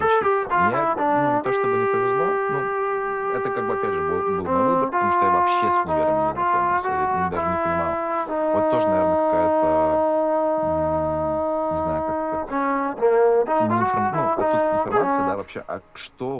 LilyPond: \new Staff \with { instrumentName = "trombone" } { \time 4/4 \tempo 4 = 125 a'8 g'8 f'8 e'8 d'4 g'4~ | g'1~ | g'4~ g'16 c'4 f'4.~ f'16~ | f'16 dis'4 f'4 fis'4 e'8.~ |
e'4~ e'16 dis'2~ dis'8.~ | dis'1~ | dis'2 cis'4 ais4 | dis'8 f'16 fis'8. e'8 dis'4 gis'16 cis'8. | }